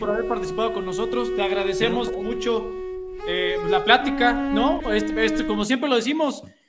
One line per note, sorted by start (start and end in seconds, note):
0.01 3.19 F#4
3.19 3.99 G#4
3.99 4.79 C#4
4.81 5.61 D#4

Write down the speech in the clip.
por haber participado con nosotros. Te agradecemos Bien. mucho eh, pues la plática, ¿no? Este, este, como siempre lo decimos,